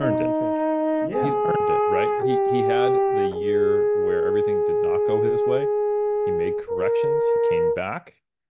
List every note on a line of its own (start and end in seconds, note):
0.00 1.11 D#4
1.11 2.20 G#4
2.20 3.31 G4
3.32 6.65 G#4
6.67 7.78 A#4